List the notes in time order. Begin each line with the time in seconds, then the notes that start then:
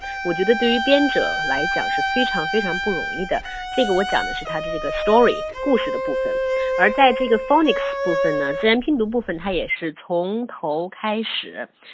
0.00 G5
3.44 F#5
4.45 D#5
5.53 C5
7.64 C#5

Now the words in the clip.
我觉得对于编者来讲是非常非常不容易的。这个我讲的是他的这个 story 故事的部分，而在这个 phonics 部分呢，自然拼读部分，它也是从头开始，